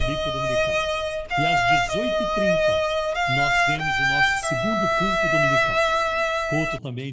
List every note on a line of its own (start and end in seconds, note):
0.00 1.26 D#5
1.29 1.89 F5
1.89 3.14 D#5
3.14 3.78 F5
3.79 4.42 G5
4.42 6.78 E5